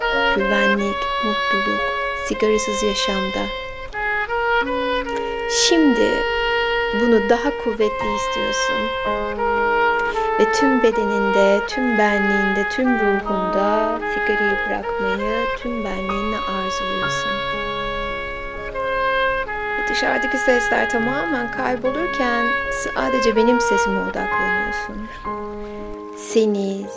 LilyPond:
\new Staff \with { instrumentName = "oboe" } { \time 4/4 \tempo 4 = 77 ais'8 c''8 cis''2 c''4~ | c''4 gis'8 ais'8 b'8 ais'4.~ | ais'2 c''2 | ais'4 a'4 ais'4 gis'4~ |
gis'8 g'8 dis'4 gis'4 ais'8 c''8 | cis''1 | c''4 gis'2. | cis''4. c''8 ais'4 gis'4 | }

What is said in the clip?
güvenlik, mutluluk, sigarasız yaşamda. Şimdi bunu daha kuvvetli istiyorsun. Ve tüm bedeninde, tüm benliğinde, tüm ruhunda sigarayı bırakmayı tüm benliğinle arzuluyorsun. Ve dışarıdaki sesler tamamen kaybolurken sadece benim sesime odaklanıyorsun. Seni,